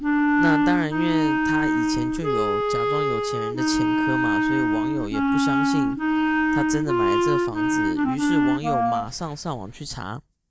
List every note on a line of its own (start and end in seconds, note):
0.00 0.88 D4
0.88 2.20 D#4
2.21 3.54 G#4
3.54 5.08 D#4
5.09 5.96 C#4
5.96 6.84 D#4
6.85 7.51 F4
7.51 7.95 D#4
7.95 8.04 D4
8.04 8.15 C4
8.16 8.60 D4
8.60 9.04 A#3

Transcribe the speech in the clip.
那当然，因为他以前就有假装有钱人的前科嘛，所以网友也不相信。”他真的买了这个房子，于是网友马上上网去查，